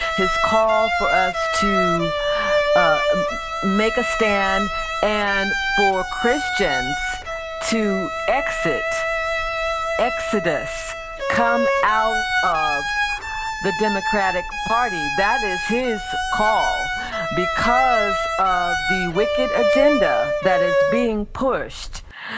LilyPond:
\new Staff \with { instrumentName = "violin" } { \time 4/4 \tempo 4 = 91 e''4 f''4 e''4 d''4~ | d''4 e''2. | g''4 fis''2 e''4~ | e''1~ |
e''4 cis''4 fis''4 gis''4 | a''2 gis''2 | fis''2 e''2 | fis''4 d''2 cis''4 | }